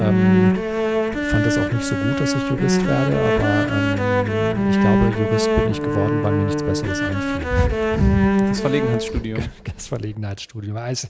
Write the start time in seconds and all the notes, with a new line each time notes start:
0.00 F#3
0.55 A3
1.13 D4
1.71 C#4
2.58 F#3
2.84 C#4
3.12 A3
3.40 D4
3.68 C#4
3.97 B3
4.27 A3
4.55 G3
5.13 A3
5.70 D3
6.86 D4
7.12 C#4
7.43 B3
7.70 A3
7.98 G3
8.56 A3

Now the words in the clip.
Ähm, fand das auch nicht so gut, dass ich Jurist werde, aber ähm, ich glaube, Jurist bin ich geworden, weil mir nichts Besseres einfiel. Das Verlegenheitsstudium. Das Verlegenheitsstudium.